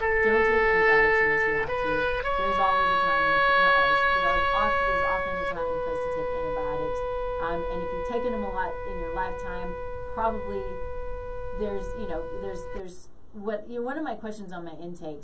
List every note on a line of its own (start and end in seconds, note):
0.00 1.67 A4
1.68 2.23 B4
2.23 5.55 C#5
5.55 12.77 B4